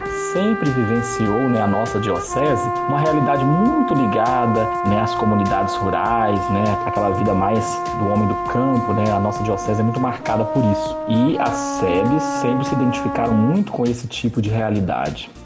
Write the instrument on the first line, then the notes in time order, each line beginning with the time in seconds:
trombone
0.00 G4
2.26 F4
10.19 D#4
11.31 C#4